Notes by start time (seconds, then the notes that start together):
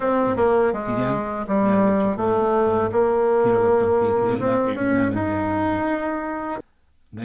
0.00 C4
0.36 A#3
0.73 G#3
1.47 G3
2.17 A3
2.91 A#3
4.39 C4
4.74 C#4
5.14 D#4